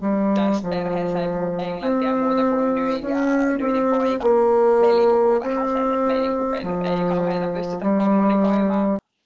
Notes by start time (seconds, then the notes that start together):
0.00 G3
0.62 F3
1.81 C4
3.01 C#4
3.59 C4
4.22 A#3
5.42 C4
6.62 F3
7.81 G3